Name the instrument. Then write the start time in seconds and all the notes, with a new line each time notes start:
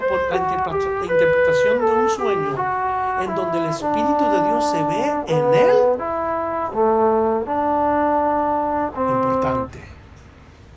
trombone
0.00 C5
0.32 F#4
0.70 G4
1.08 B4
1.80 A4
2.18 G4
2.56 F#4
3.26 E4
3.80 D4
5.28 B3
5.98 E4
6.73 A3
7.45 D4
8.95 C4